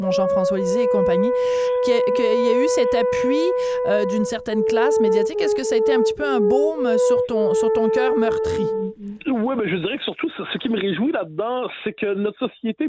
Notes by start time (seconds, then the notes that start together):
0.00 C#5
0.56 B4
4.49 A4
5.32 G#4
5.60 A4
6.17 G#4
6.74 B4
7.29 A4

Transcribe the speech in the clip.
bon Jean-François Lisée et compagnie, qu'il y, a eu cet appui d'une certaine classe médiatique, est-ce que ça a été un petit peu un baume sur ton sur ton cœur meurtri? Oui, mais je dirais que surtout ce qui me réjouit là-dedans, c'est que notre société,